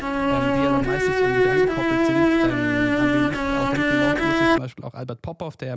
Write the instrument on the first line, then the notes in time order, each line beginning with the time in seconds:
cello
0.00 C#4
0.84 F#4
1.67 E4
2.49 D4
3.33 C#4
3.76 D4
4.19 E4